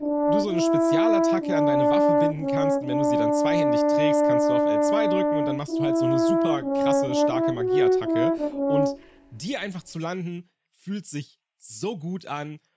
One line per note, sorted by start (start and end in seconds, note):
0.00 0.47 D4
0.47 1.40 E4
1.40 2.35 D4
2.35 2.81 C#4
2.81 5.64 D4
5.68 6.59 E4
6.59 7.07 C#4
7.07 7.30 D4
7.30 7.54 E4
7.55 8.02 F#4
8.02 8.38 E4
8.38 8.50 D4
8.50 8.97 C#4